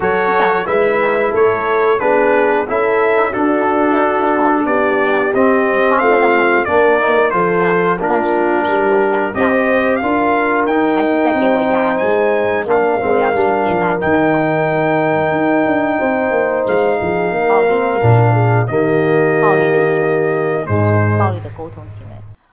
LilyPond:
<<
  \new Staff \with { instrumentName = "trumpet" } { \time 4/4 \tempo 4 = 90 cis''4 e''4 cis''4 b'4 | e''4 a'2 d''4 | dis''4 f''4 d''4 c''4 | ais'2 dis''4 f''4 |
g''2 gis''4 f''4~ | f''4 g''2.~ | g''4 f''2. | dis''2. c''4 | }
  \new Staff \with { instrumentName = "horn" } { \time 4/4 a'4 b'4 a'4 gis'4 | a'4 fis'2 g'4~ | g'4 f'4 ais'4 a'4 | f'4 g'4 c''4 ais'4~ |
ais'4 c''2 ais'4~ | ais'1 | c''4. gis'8 ais'4. gis'8 | g'2. dis'4 | }
  \new Staff \with { instrumentName = "trombone" } { \time 4/4 fis'4 e'2 d'4 | e'4 d'2. | c'2 d'8 dis'8 f'4 | d'2 g'4 f'4 |
dis'2. d'8 c'8 | d'4 dis'2.~ | dis'2~ dis'8 c'8 d'4 | ais2. gis4 | }
  \new Staff \with { instrumentName = "tuba" } { \time 4/4 fis4 gis4 a4 b4 | cis'4 d'2 b4 | c'4 a4 ais4 f4 | ais4 g4 c'4 d'4 |
dis'4 c'4 gis4 ais8 gis8 | g8 f8 dis2 dis'8 d'8 | c'8 ais8 gis8 f8 ais4 ais,4 | dis2. gis,4 | }
>>